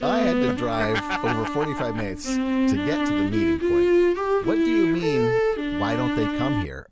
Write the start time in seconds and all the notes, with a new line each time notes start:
0.01 B3
0.56 D4
2.24 C4
2.76 D4
3.32 E4
3.60 F4
4.15 G4
4.44 E4
5.02 A4
5.57 D4